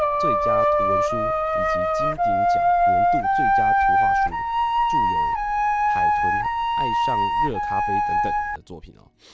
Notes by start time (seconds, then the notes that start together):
0.00 D5
1.07 D#5
2.17 F5
3.21 G5
4.31 A#5
5.35 G#5
6.42 A#5
7.53 G#5